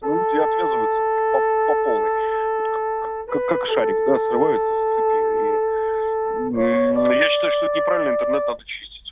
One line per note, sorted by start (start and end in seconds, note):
0.01 3.28 A4
3.28 3.68 B4
3.68 6.54 A4
6.54 6.95 C#5
6.95 8.58 D5